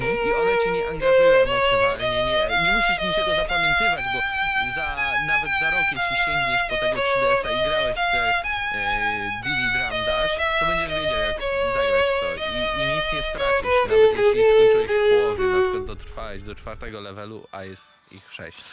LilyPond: \new Staff \with { instrumentName = "violin" } { \time 4/4 \tempo 4 = 121 ais'2 c''4 cis''4 | dis''4 f''4 dis''4 f''4 | g''2 gis''4 g''4 | f''4. dis''8 cis''4 dis''4 |
f''4 gis''2 fis''4 | dis''4 e''4 dis''4 cis''4~ | cis''4 dis''2 cis''8 b'8 | a'8 gis'8 a'4 gis'4 fis'4 | }